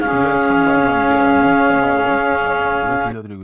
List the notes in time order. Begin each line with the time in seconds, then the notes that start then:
0.00 C#4 G#4 F5
0.07 C#4